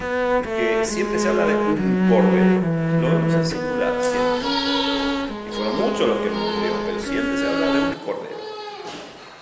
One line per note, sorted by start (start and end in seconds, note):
0.00 0.44 B3
0.44 0.88 A3
0.88 1.76 G#3
1.77 2.62 F#3
2.62 3.50 E3
3.53 4.41 B3
4.41 5.28 C#4
5.28 7.05 G#3
7.05 7.93 C#4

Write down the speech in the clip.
que siempre se habla de un cordero. Lo vemos en singular, siempre. Y fueron muchos los que murieron, pero siempre se habla de un cordero.